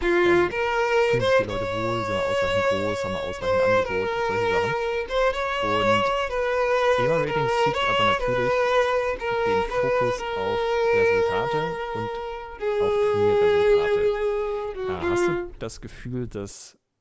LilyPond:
\new Staff \with { instrumentName = "violin" } { \time 4/4 \tempo 4 = 124 f'4 ais'4. c''8 cis''4~ | cis''2. c''4 | ais'2~ ais'8 c''8 cis''4~ | cis''4 b'2 ais'4 |
cis''4 b'2 ais'4 | b'4 ais'2.~ | ais'2 gis'2~ | gis'2~ gis'8 fis'8 f'4 | }